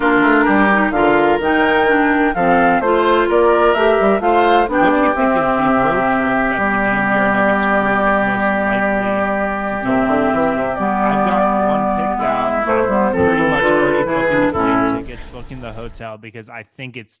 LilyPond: <<
  \new Staff \with { instrumentName = "flute" } { \time 4/4 \tempo 4 = 128 ais'2 f''4 g''4~ | g''4 f''4 c''4 d''4 | e''4 f''4 g''8 d''8 e''4~ | e''2 d''2~ |
d''1~ | d''4 e''2 d''4~ | d''2 e''4 c''4 | a'4 b'2 a'4 | }
  \new Staff \with { instrumentName = "oboe" } { \time 4/4 f'4 g'4 ais'2~ | ais'4 a'4 c''4 ais'4~ | ais'4 c''4 g'2~ | g'1~ |
g'1~ | g'1~ | g'2 e'2 | a'2 gis'4 e'4 | }
  \new Staff \with { instrumentName = "clarinet" } { \time 4/4 d'4. dis'8 f'4 dis'4 | d'4 c'4 f'2 | g'4 f'4 d'4 c'4~ | c'2 b2~ |
b1~ | b4 c'2 b4~ | b2. a8 b8 | c'4 f'4 e'8 d'8 cis'4 | }
  \new Staff \with { instrumentName = "bassoon" } { \time 4/4 ais8 a8 g4 d4 dis4~ | dis4 f4 a4 ais4 | a8 g8 a4 b4 c'4 | c2 g2~ |
g1~ | g4 c8 d8 e8 c8 g4~ | g2 gis4 a8 g8 | f8 e8 d4 e4 a,4 | }
>>